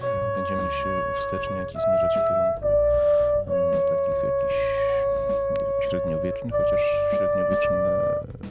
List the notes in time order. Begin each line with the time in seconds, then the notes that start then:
0.00 C#5
1.74 E5
2.62 D5
3.47 C#5
6.50 D5